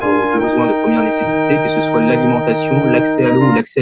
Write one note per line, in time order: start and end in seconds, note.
0.00 0.41 D4
0.00 0.41 F4
0.00 3.60 A#4
0.00 0.39 G#5
0.39 1.21 D#4
0.39 3.40 D#4
0.39 3.21 G5
1.23 2.81 D#3
2.81 3.38 D#4
3.24 3.60 A#5
3.38 3.58 D4
3.38 3.60 F4